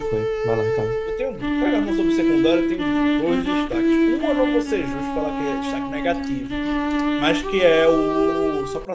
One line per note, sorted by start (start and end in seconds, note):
0.00 1.39 A4
1.41 1.87 D4
1.87 2.78 E4
2.78 3.25 D4
3.27 3.45 C4
3.45 3.68 D4
3.73 4.19 E4
4.20 4.65 D4
4.65 6.50 C#4
6.50 7.42 D4
7.42 8.82 G4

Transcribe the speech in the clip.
foi. Vai lá, Ricardo. Eu tenho, tá falando sobre secundário, eu tenho dois destaques. Um, eu não vou ser justo falar que é destaque negativo, mas que é o, só para